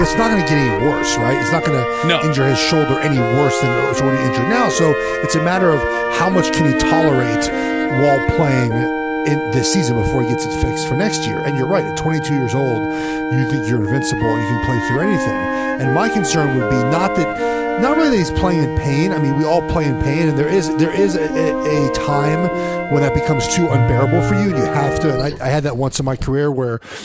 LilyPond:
<<
  \new Staff \with { instrumentName = "trumpet" } { \time 4/4 \tempo 4 = 76 dis''4 f''2 g''4 | f''4 dis''2 d''4 | dis''4 f''2 g''4~ | g''1~ |
g''4. gis''8 ais''4 gis''4 | g''4 f''2 g''4~ | g''1 | f''2. dis''4 | }
  \new Staff \with { instrumentName = "saxophone" } { \time 4/4 ais'2 d''4 dis''4 | c''2. ais'4~ | ais'8 a'8 ais'2.~ | ais'1~ |
ais'2. c''4 | g'4 c''4 ais'2~ | ais'2. c''4~ | c''4 ais'4. gis'8 g'4 | }
  \new Staff \with { instrumentName = "cello" } { \time 4/4 g'4 f'4 ais'2 | gis'4 g'4 f'2 | dis'4 d'8 dis'8 f'8 d'8 dis'4~ | dis'1~ |
dis'2 f'4 dis'4~ | dis'2 d'4 dis'4~ | dis'1~ | dis'2 d'4 ais4 | }
  \new Staff \with { instrumentName = "tuba" } { \time 4/4 dis'4 d'4 ais4 dis'4 | f'4 c'4 a4 ais4 | c'4 ais8 c'8 d'8 ais8 dis'4~ | dis'4 dis2. |
dis'2 d'4 c'4 | ais4 gis4 ais4 dis4~ | dis2 dis'8 d'8 c'8 ais8 | gis8 f8 ais4 ais,4 dis4 | }
>>